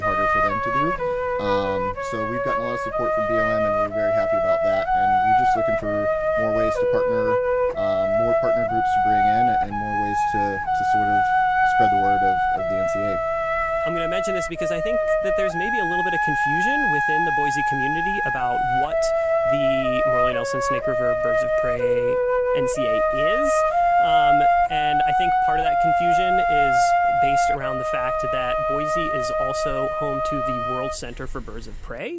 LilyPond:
\new Staff \with { instrumentName = "flute" } { \time 4/4 \tempo 4 = 62 dis''8 cis''8 b'4 cis''4 dis''4 | e''4 fis''8. e''16 dis''4 b'4 | e''4 fis''4 gis''4 fis''4~ | fis''4 e''2 dis''4 |
gis''2. fis''8 e''8~ | e''8 dis''8 cis''8 dis''4 b'4 dis''8~ | dis''8 f''4 fis''4 f''4.~ | f''8 dis''2.~ dis''8 | }